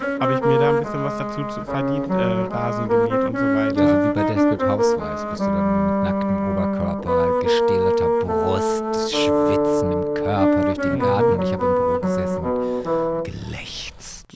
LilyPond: \new Staff \with { instrumentName = "bassoon" } { \time 4/4 \tempo 4 = 145 cis'8 c'8 ais4 gis2 | cis4 fis4 gis4 ais8 c'8 | cis'4 d'4 dis'8 d'8 c'8 ais8 | gis4 g2.~ |
g4 b4 ais2 | a2 d2~ | d4 d'4 cis'8 b8 ais8 fis8 | b4 fis4 b,4 e4 | }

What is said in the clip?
habe ich mir da ein bisschen was dazu zu verdient, äh, Rasen gemäht und so weiter. Ja, so wie bei Desperate Housewives bist du dann immer mit nacktem Oberkörper, gestählerter Brust, Schwitzen im Körper durch den Garten mhm. und ich habe im Büro gesessen und gelächzt.